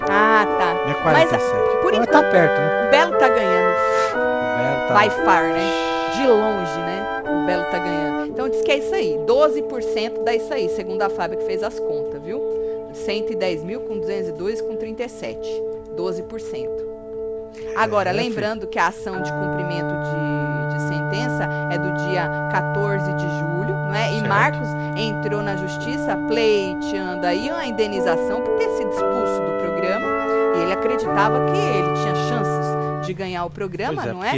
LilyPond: <<
  \new Staff \with { instrumentName = "trumpet" } { \time 4/4 \tempo 4 = 58 d''2 g''4 e''4 | fis''4 g''2 fis''4 | e''1~ | e''1~ |
e''2~ e''8 fis''4.~ | fis''1~ | fis''1 | e''2 d''2 | }
  \new Staff \with { instrumentName = "horn" } { \time 4/4 a'4 b'4 d''4 c''4 | b'2 a'2~ | a'1~ | a'1~ |
a'1~ | a'1~ | a'2. b'4~ | b'4 a'2. | }
  \new Staff \with { instrumentName = "trombone" } { \time 4/4 fis'2 b'4 a'4 | dis'4 e'2 d'4 | cis'1~ | cis'1~ |
cis'2~ cis'8 d'4.~ | d'1~ | d'1~ | d'4 cis'4 fis'2 | }
  \new Staff \with { instrumentName = "tuba" } { \time 4/4 d'8 cis'8 b8 a8 g4 a4 | b4 e'4 cis'4 d'4 | a1~ | a1~ |
a2~ a8 d4.~ | d1~ | d4 d'4. cis'8 b8 a8 | g4 a4 d2 | }
>>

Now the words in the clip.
Ah, tá. É 47. Mas, por Não, mas enquanto, tá perto, né? o Belo tá ganhando O Belo tá. by far, né? De longe, né? O Belo tá ganhando. Então diz que é isso aí. 12% dá isso aí, segundo a Fábio que fez as contas, viu? 110 mil com 202 com 37. 12%. Agora, É, filho. lembrando que a ação de cumprimento de, de sentença é do dia 14 de julho, não é? E Certo. Marcos entrou na justiça pleiteando aí uma indenização por ter sido expulso do programa. E ele acreditava que ele tinha chances de ganhar o programa, é, não é?